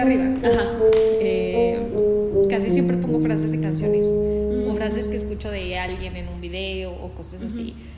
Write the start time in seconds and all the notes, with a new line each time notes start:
0.00 C4
0.42 A#3
0.77 A3
1.53 A#3
1.93 G#3
2.32 G3
2.67 F3
3.05 D#3
3.80 G#3